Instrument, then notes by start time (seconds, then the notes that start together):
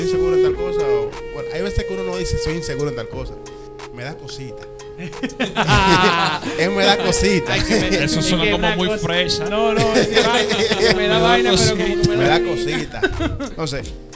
viola
0.00 F#4
0.55 G#4
1.11 A#4
3.24 G#4
6.45 A#4
7.51 D#4
8.61 G#4
10.74 F#4
11.77 F4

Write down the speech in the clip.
inseguro en tal cosa, o, bueno, hay veces que uno no dice, soy inseguro en tal cosa, me da cosita. es me da cosita. Me- Eso es suena que como muy cosa- fresa. No, no, sí, me da vaina, pero como que me, me da cosita. Entonces,